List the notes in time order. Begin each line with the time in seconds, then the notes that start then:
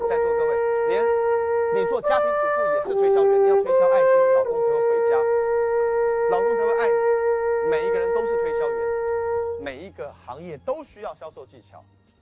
0.00 A#4
2.03 D5
2.85 G4
3.65 C5
4.45 A#4